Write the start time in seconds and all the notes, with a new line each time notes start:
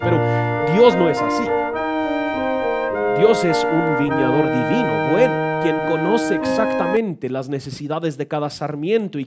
0.00 A#2 D4 A#4 F5
0.58 A#3
0.88 C4 D#4
1.16 D4 F4
1.47 A#3 D4
1.72 D#4 G5
2.04 D4
2.33 C4 C5
2.61 A#3
2.91 G#3 F5
3.47 A#3 D4 A#4
4.08 D#3 D#4 G5
5.83 D#4
6.39 C4 C5 G#5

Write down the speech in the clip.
Pero Dios no es así. Dios es un viñador divino, bueno, quien conoce exactamente las necesidades de cada sarmiento y